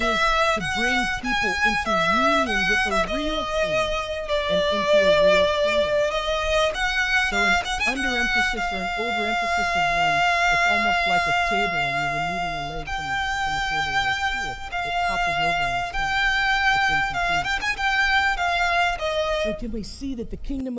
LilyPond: \new Staff \with { instrumentName = "violin" } { \time 4/4 \tempo 4 = 98 e''4 fis''4 gis''4 e''4 | fis''8. e''16 dis''2 d''4~ | d''2 dis''4 fis''4 | f''8 fis''16 gis''16 fis''4 f''2~ |
f''1~ | f''4 g''2. | f''2 g''2 | f''8 g''16 gis''16 g''4 f''4 dis''4 | }